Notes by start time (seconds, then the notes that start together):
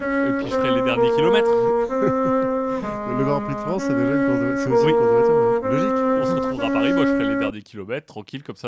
0.00 C#4
0.49 C4
0.95 A#3
1.87 C4
2.81 G#3
3.76 C#4
4.69 A#3
5.61 C4
6.56 C#4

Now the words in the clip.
Et puis, je ferai les derniers kilomètres. Le, Grand Prix de France, c'est déjà une course de C'est aussi Oui. une course de voiture, ouais. Logique. On se retrouvera à Paris. Moi, je ferai les derniers kilomètres, tranquille, comme ça.